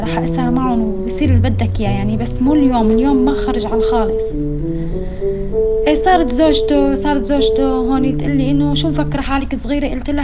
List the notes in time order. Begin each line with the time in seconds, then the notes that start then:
0.01 E3
0.62 F#3
1.22 F#2
1.84 B2
2.45 B3
2.77 A3
3.04 G#3
3.69 A3
4.30 D3
4.59 E3
4.92 F#3
5.19 G3
5.51 A3
6.11 B3
6.45 A3
6.71 G3
7.36 A3
7.94 D3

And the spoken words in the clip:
رح أسهر معهم وبصير اللي بدك إياه يعني. بس مو اليوم. اليوم ما خرج على الخالص. إيه صارت زوجته صارت زوجته هون تقول لي إنه شو مفكرة حالك صغيرة؟ قلت لها